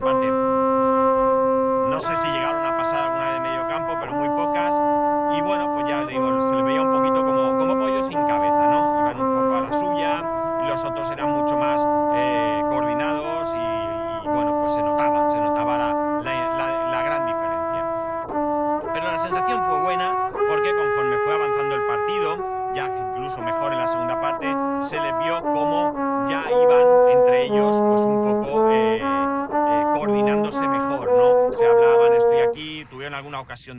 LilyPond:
\new Staff \with { instrumentName = "trombone" } { \time 4/4 \tempo 4 = 59 c'2 e'2 | d'2 c'2 | d'4 c'8 d'8 e'4 d'4~ | d'4 e'4 d'2 |
e'2 d'8 e'8 fis'4 | gis'2 fis'4 e'4 | cis'8 e'8 d'8 cis'8 b4 gis4 | a8 cis'8 d'8 gis8 cis'8 b8 ais4 | }